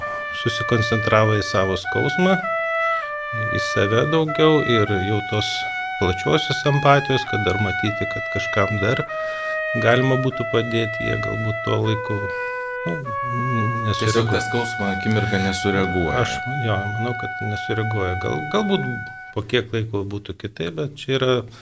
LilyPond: \new Staff \with { instrumentName = "trumpet" } { \time 4/4 \tempo 4 = 99 d''2. fis''4 | e''4 d''2 e''4 | fis''2. gis''4 | fis''4 e''2 dis''4~ |
dis''4 e''2~ e''8 b'8~ | b'4. cis''2 fis''8~ | fis''1~ | fis''1 | }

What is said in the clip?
susikoncentravo į savo skausmą, į save daugiau ir jau tos plačiosios empatijos, kad dar matyti, kad kažkam dar galima būtų padėti, jie galbūt tuo laiku nu, nesureaguoja. Tiesiog tas skausmo akimirką nesureaguoja. Aš jo, manau, kad nesureaguoja. Gal, galbūt po kiek laiko būtų kitaip, bet čia yra